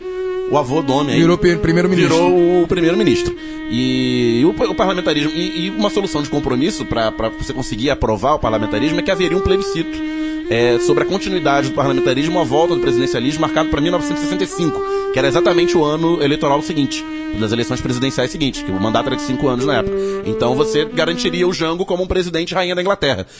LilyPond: \new Staff \with { instrumentName = "viola" } { \time 4/4 \tempo 4 = 89 fis'4 cis'4 gis4 cis'8 dis'8 | f'4 dis'2.~ | dis'1~ | dis'8 d'4 g'4 dis'4 f'8~ |
f'8 dis'4 f'8 dis'8 f'4 dis'8~ | dis'8 d'4 g'4 f'4 dis'8~ | dis'2.~ dis'8 d'8~ | d'4 g4 a4 b4 | }